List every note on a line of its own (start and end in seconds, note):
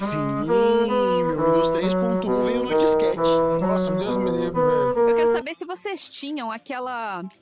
0.00 0.45 G#3
0.47 0.87 A#3
0.87 1.32 B3
1.36 1.81 E3
1.81 2.24 F#3
2.24 2.68 B2
2.68 3.13 D#3
3.16 3.60 E3
3.60 4.04 F#3
4.04 4.49 B2
4.53 4.94 B3
4.94 5.39 A#3